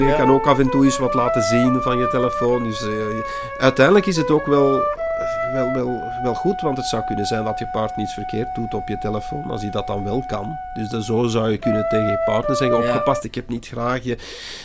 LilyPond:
\new Staff \with { instrumentName = "flute" } { \time 4/4 \tempo 4 = 145 a'4. b'8 cis''8 d''8 e''4 | d''2 cis''2~ | cis''2 b'8 cis''8 d''4 | e''2 fis''2~ |
fis''1~ | fis''1~ | fis''1 | e''2 d''2 | }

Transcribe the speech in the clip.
Je Ja. kan ook af en toe eens wat laten zien van je telefoon. Dus eh, uiteindelijk is het ook wel, wel, wel, wel goed, want het zou kunnen zijn dat je partner iets verkeerd doet op je telefoon, als hij dat dan wel kan. Dus dan zo zou je kunnen tegen je partner zeggen, Ja. opgepast, ik heb niet graag je...